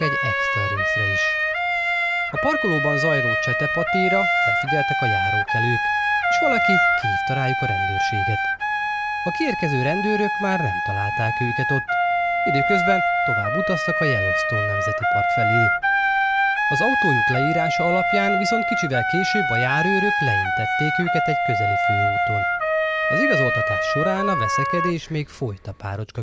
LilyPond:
\new Staff \with { instrumentName = "trumpet" } { \time 4/4 \tempo 4 = 77 cis''4 dis''4 f''4 dis''4~ | dis''4 f''4 g''4 gis''4 | f''4 g''2 gis''4~ | gis''2.~ gis''16 f''8.~ |
f''4~ f''16 dis''2 f''8.~ | f''16 g''4 gis''4 f''4.~ f''16~ | f''16 fis''4 gis''4 fis''8. f''4~ | f''4 dis''2 cis''4 | }